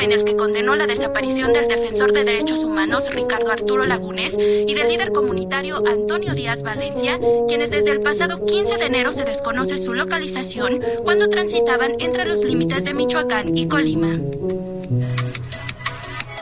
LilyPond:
\new Staff \with { instrumentName = "tuba" } { \time 4/4 \tempo 4 = 125 gis2 cis'8 c'8 ais4 | gis4 dis'4 cis'8 b8 ais8 gis8 | fis4 gis4 ais8 gis8 fis4 | gis4 cis4 cis'8 b8 ais4 |
gis4 fis8 gis8 ais8 b8 cis'4 | fis2 b8 ais8 gis4 | ais4 b8 gis8 e8 fis8 b4 | e8 dis8 e8 cis8 fis4 b,4 | }